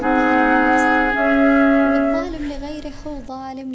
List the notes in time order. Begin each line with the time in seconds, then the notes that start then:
0.00 C4 D#4 G#4 F#5
1.11 C#4 E5